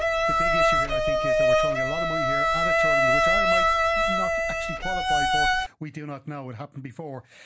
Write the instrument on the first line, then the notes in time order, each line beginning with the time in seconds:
violin
0.00 E5
0.89 D#5
1.74 E5
4.81 F#5